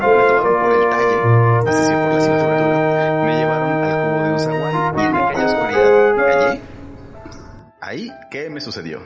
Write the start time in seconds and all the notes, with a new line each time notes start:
0.00 A3 F4 C5 F5
0.41 A#3 A#4 D5
1.22 A#2
1.62 D#3 D#4 G5
4.50 A#5
4.72 F4
4.93 D#4 F#4 D#5
5.12 C#4 F4 F5
5.35 C4 D#4 G#4 F#5
5.56 A#3 A#4
5.72 G#3 G#4 C5
6.16 C#4 C#5 F5